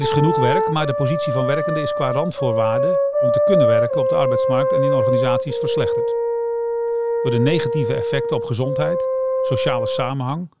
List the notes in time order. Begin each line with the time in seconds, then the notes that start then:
0.00 A4
0.78 D5
2.34 C#5
3.12 D5
3.89 C5
5.48 A#4
8.60 C5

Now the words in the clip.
is genoeg werk, maar de positie van werkenden is qua randvoorwaarden om te kunnen werken op de arbeidsmarkt en in organisaties verslechterd. Door de negatieve effecten op gezondheid, sociale samenhang